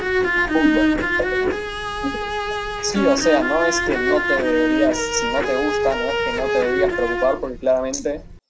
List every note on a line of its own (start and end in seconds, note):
0.00 0.24 F#4
0.24 0.48 F4
0.48 0.97 D#4
1.01 1.23 F4
1.23 1.47 F#4
1.51 2.95 G#4
2.95 3.19 C#4
3.20 3.41 D#4
3.41 3.90 F4
3.93 4.16 F#4
4.16 4.41 F4
4.42 4.91 D#4
4.91 5.41 A#4
5.43 5.91 G#4
5.91 6.38 A#4
6.38 6.63 G#4
6.63 6.88 F#4
6.90 7.39 F4